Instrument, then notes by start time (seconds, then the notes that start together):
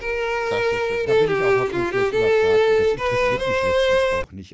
violin
0.00 A#4
1.06 A4
1.27 G4
1.72 F4
1.91 G4
2.11 A4
2.97 B4
3.38 C5